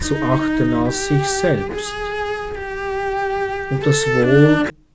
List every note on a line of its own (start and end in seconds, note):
0.02 0.85 D#4
0.85 1.71 G4
1.71 2.55 G#4
2.55 3.81 G4
3.81 4.23 A4
4.23 4.65 D4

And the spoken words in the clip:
zu achten als sich selbst und das Wohl